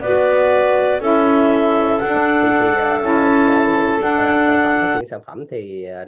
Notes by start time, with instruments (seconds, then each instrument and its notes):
0.00 double bass B3, saxophone F#4, clarinet B4 D5
0.99 double bass C#4, saxophone E4, clarinet A4 E5
1.99 double bass D4, saxophone D4, clarinet F#5
3.00 double bass C#4, saxophone E4, clarinet A5
3.98 saxophone D4, double bass D4, clarinet F#5